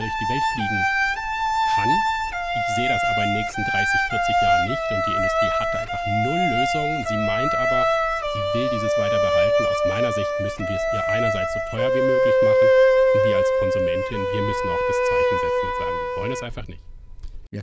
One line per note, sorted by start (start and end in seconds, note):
0.00 0.59 A5
0.59 1.16 G5
1.16 2.32 A5
2.32 3.49 F5
3.53 4.10 G5
4.10 4.68 F5
4.68 5.86 E5
5.87 7.05 F5
7.05 8.22 E5
8.22 10.57 D5
10.59 11.76 E5
11.76 14.11 C5
14.11 16.47 B4